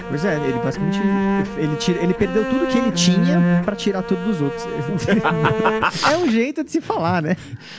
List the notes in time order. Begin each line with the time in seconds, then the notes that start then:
0.00 A#3
0.76 G3
1.46 A#3
2.23 C4
2.92 F3
3.64 A#3
5.14 A3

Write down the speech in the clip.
Pois é, ele basicamente ele, tira, ele perdeu tudo que ele tinha pra tirar tudo dos outros. é um jeito de se falar, né?